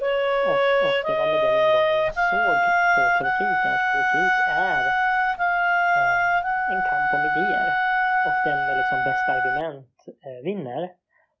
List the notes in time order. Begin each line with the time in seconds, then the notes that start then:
0.00 C#5
1.03 D#5
2.15 F5
3.21 F#5
5.37 F5
6.42 F#5